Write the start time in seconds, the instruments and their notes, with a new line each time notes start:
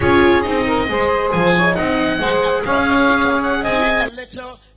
0.00 double bass C#4, viola F4, saxophone G#4, oboe C#5
0.42 double bass C4, viola D#4, oboe D#5
0.66 saxophone A#4
0.88 double bass G#3, viola G#4, saxophone C5
1.31 double bass F3, oboe G#5
1.55 saxophone C#5
1.75 double bass C4, viola D#4, saxophone D#5, oboe F#5
2.19 double bass G#3, viola G#4, saxophone C5
2.65 double bass C#4, saxophone C#5, oboe F5
3.43 oboe F#5
3.61 double bass C4, saxophone D#5, oboe G#5